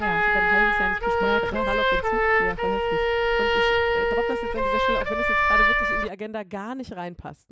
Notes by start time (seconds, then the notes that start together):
0.00 G#4
1.01 A#4
1.54 C5
2.03 A4
2.57 A#4
4.56 C5
5.05 D5